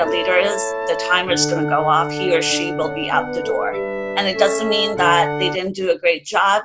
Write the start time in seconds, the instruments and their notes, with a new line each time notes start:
0.00 tuba A3, trombone E4, horn C#5, trumpet A5
1.23 tuba D3, trombone D4, horn A4, trumpet F#5
2.49 tuba D4
2.81 tuba C#4
3.11 tuba B3, horn B4
3.42 tuba A3
3.71 tuba G3, trumpet E5
4.31 tuba A3, trombone C#4, horn A4
4.96 tuba D3, trombone D4, trumpet F#5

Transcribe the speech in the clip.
a leader is, the timer is going to go off. He or she will be out the door. And it doesn't mean that they didn't do a great job.